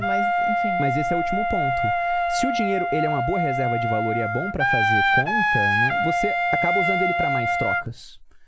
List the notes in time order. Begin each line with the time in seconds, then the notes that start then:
0.00 F5
4.59 G5
5.26 G#5
5.89 F5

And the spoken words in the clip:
mas enfim. Mas esse é o último ponto. Se o dinheiro ele é uma boa reserva de valor e é bom pra fazer conta, né? Você acaba usando ele pra mais trocas.